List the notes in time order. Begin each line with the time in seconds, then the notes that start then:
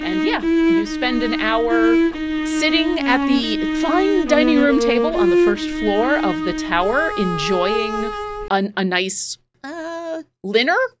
0.00 D#4
0.42 E4
0.84 D#4
1.68 E4
2.14 D#4
2.97 C#4
3.43 D#4
4.27 B3
4.67 A#3
5.14 F4
5.54 D#4
6.80 G#4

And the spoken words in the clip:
And yeah, you spend an hour sitting at the fine dining room table on the first floor of the tower, enjoying a, a nice uh dinner,